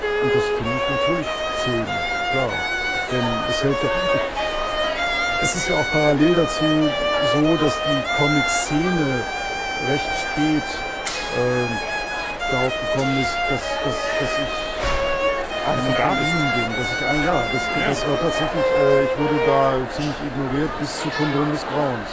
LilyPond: \new Staff \with { instrumentName = "violin" } { \time 4/4 \tempo 4 = 97 gis'4 cis''4 dis''4 f''4 | fis''4 dis''4 cis''4 dis''4 | f''4 fis''4 dis''4 d''4 | dis''4 f''4 g''2~ |
g''2 gis''2 | f''8 dis''8 f''4 dis''2 | cis''4 dis''4 f''4 fis''4 | f''4 dis''4 c''4 ais'4 | }